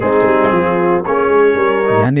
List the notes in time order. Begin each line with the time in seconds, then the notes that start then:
0.00 G#3 C4 D#4 G#4
0.25 G3
0.51 F3 F4
1.04 A#3 C#4 G#4 C#5
1.28 G#3
1.55 G3 A#4
1.84 D#4